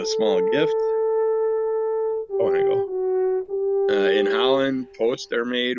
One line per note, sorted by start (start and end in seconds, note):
0.00 2.29 A4
2.29 2.86 G4
2.86 3.44 F#4
3.48 4.64 G4